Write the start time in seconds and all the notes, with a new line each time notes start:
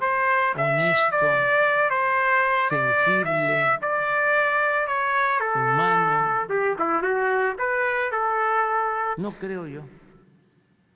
0.00 C5
0.57 E5
1.11 D5
1.90 C5
2.70 D5
3.25 E5
3.81 D5
4.87 C#5
5.40 A4
6.49 G4
6.78 E4
7.02 F#4
7.58 B4
8.11 A4